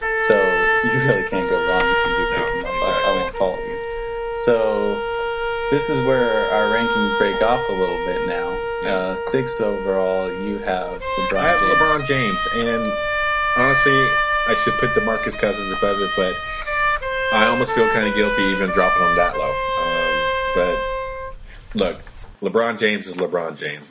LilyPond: \new Staff \with { instrumentName = "oboe" } { \time 4/4 \tempo 4 = 90 a'2 ais'2 | c''4 ais'2.~ | ais'1~ | ais'1~ |
ais'8 c''8 d''4 dis''4 d''4~ | d''2. dis''4~ | dis''4 d''8 c''4 a'8 b'4 | d''4 c''2. | }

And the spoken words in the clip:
So you really can't go wrong if you do pick No, him up. I, I won't fault you. So this is where our rankings break off a little bit now. Uh, sixth overall, you have LeBron. I have James. LeBron James, and honestly, I should put DeMarcus Cousins above it, but I almost feel kind of guilty even dropping him that low. Um, but look, LeBron James is LeBron James.